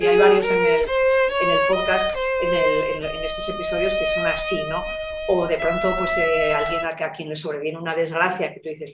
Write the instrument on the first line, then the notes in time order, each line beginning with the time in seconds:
violin
0.00 G#4
0.41 A#4
0.87 C5
1.30 C#5
1.72 D#5
2.14 C5
3.02 D#5
5.58 E5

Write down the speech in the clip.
Y hay varios en el, en el podcast, en, en estos episodios que son así, ¿no? o de pronto pues eh, alguien a, quien le sobreviene una desgracia que tú dices,